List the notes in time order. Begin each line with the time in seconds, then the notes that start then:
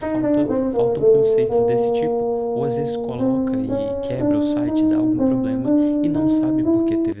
0.01 D#4
0.22 D4
0.49 C4
0.73 A#3
0.99 A3
1.49 A#3
3.18 C4
3.68 C#4
4.19 D4
4.67 D#4
5.18 C4
5.64 D4
6.14 D#4
6.65 E4